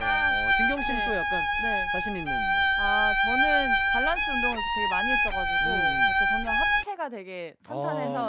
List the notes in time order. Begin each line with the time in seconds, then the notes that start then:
0.00 G5
0.76 G#5
2.25 G5
4.15 G#5
4.55 A#5
4.91 G#5
5.31 G5
6.46 G#5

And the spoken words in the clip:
아. 어, 진경 씨는 네. 또 약간 네. 자신 있는 뭐. 아, 저는 밸런스 운동을 되게 많이 했어가지고, 음. 약간 저는 하체가 되게 탄탄해서.